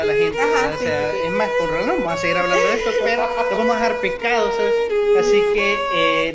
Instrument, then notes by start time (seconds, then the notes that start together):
violin
0.01 G#4
0.33 A#4
0.71 B4
2.07 C#5
2.79 B4
4.19 A#4
4.89 G#4
5.57 C#5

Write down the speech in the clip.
a la gente, Ajá, sí, sea, sí, sí. es más, con Roland vamos a seguir hablando de esto, pero lo vamos a dejar picado, ¿sabes? Así que, eh,